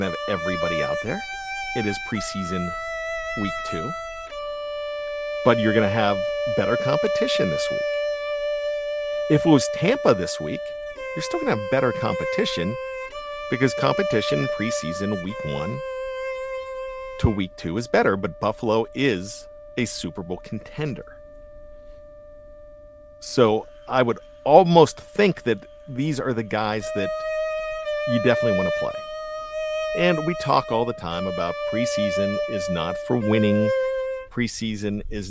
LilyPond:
\new Staff \with { instrumentName = "violin" } { \time 4/4 \tempo 4 = 56 d''4 g''4 e''2 | d''1~ | d''2~ d''16 c''4.~ c''16~ | c''16 d''2 c''4.~ c''16~ |
c''16 d''2.~ d''8.~ | d''1~ | d''4 dis''4 d''4 dis''4~ | dis''4 d''2 c''4 | }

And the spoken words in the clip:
to have everybody out there. It is preseason week two, but you're going to have better competition this week. If it was Tampa this week, you're still going to have better competition because competition preseason week one to week two is better, but Buffalo is a Super Bowl contender. So I would almost think that these are the guys that you definitely want to play. And we talk all the time about preseason is not for winning, preseason is